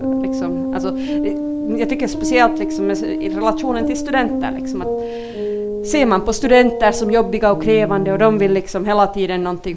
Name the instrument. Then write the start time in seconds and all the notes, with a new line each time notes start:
tuba
0.00 C4
1.06 D4
2.13 D#4
3.78 D4
4.28 C4
4.82 A#3
5.33 G#3
6.42 A#3
7.49 D#3